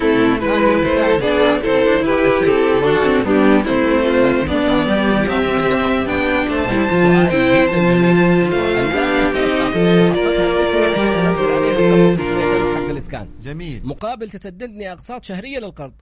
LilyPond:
<<
  \new Staff \with { instrumentName = "violin" } { \time 4/4 \tempo 4 = 148 a'4 b'4 c''4 d''4 | c''4 b'4 a'2 | g'4 c''2 d''4~ | d''4 e''2 g''4 |
a''2 g''4 a''4~ | a''4 f''2 dis''4~ | dis''4 d''2. | c''2 ais'2 | }
  \new Staff \with { instrumentName = "violin" } { \time 4/4 e'4 b'4. a'8 gis'4 | a'4 g'2 fis'4 | d'4 e'4 f'4 d'4 | g'1 |
c''1~ | c''2 g'2 | a'4 ais'2.~ | ais'4 a'4 f'2 | }
  \new Staff \with { instrumentName = "viola" } { \time 4/4 c'4 e'2 d'4 | e'2. d'8 c'8 | b4 c'2 b4~ | b4 c'2 d'4~ |
d'8 e'8 f'4 e'4 f'4~ | f'2 d'4 dis'4 | f'2. g'4~ | g'4 f'4 d'2 | }
  \new Staff \with { instrumentName = "cello" } { \time 4/4 a4 gis4 a4 b4 | c'8 d'8 e'4 c'4 d'4 | g4 a2 b4 | g4 c'2 b4 |
a8 g8 f4 c'4 f4~ | f4 a4 b4 c'4 | f4 ais4. a8 g8 f8 | dis4 f4 ais,2 | }
>>